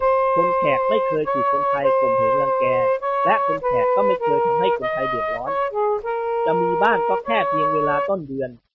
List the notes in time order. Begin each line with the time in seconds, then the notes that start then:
0.00 C5
1.24 C#5
1.82 C5
2.99 C#5
3.61 B4
4.18 A#4
4.80 D#5
5.44 C#5
5.70 G#4
6.02 A#4
7.23 C#5